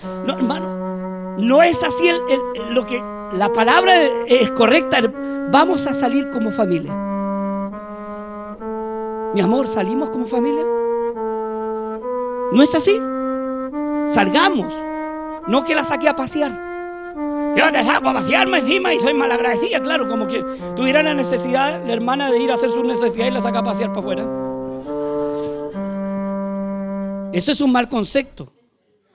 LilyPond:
\new Staff \with { instrumentName = "bassoon" } { \time 4/4 \tempo 4 = 70 fis2 b4 gis4 | ais4 c'4 cis'2 | g4 gis4 a2 | ais4 a4 b4 c'4 |
d'4 dis'4 e'4 f'4 | d'4 c'4 ais4 c'4 | f2 ais4 g4 | c4 d4 g2 | }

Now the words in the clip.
No, hermano, no es así lo que la palabra es correcta. Vamos a salir como familia. Mi amor, ¿salimos como familia? ¿No es así? Salgamos. No que la saque a pasear. Yo te saco a pasearme encima y soy malagradecida, claro, como que tuviera la necesidad, la hermana, de ir a hacer sus necesidades y la saca a pasear para afuera. Eso es un mal concepto